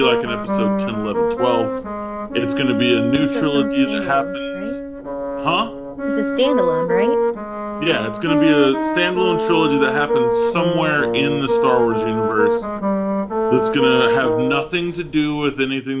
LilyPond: \new Staff \with { instrumentName = "bassoon" } { \time 4/4 \tempo 4 = 131 ais8 gis8 g4 gis8 ais8 c'4 | gis4 cis'2.~ | cis'2. cis4~ | cis4 cis'4 b4 ais4 |
gis2 d'4 dis'4 | a2 ais4 f4 | ais,4 ais4 a4 ais8 gis8 | g4 a4 ais4 dis4 | }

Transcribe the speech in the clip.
like an episode 10, 11, 12. It's going to be a new trilogy that happens. right? Huh? It's a standalone, right? Yeah, it's going to be a standalone trilogy that happens somewhere in the Star Wars universe that's going to have nothing to do with anything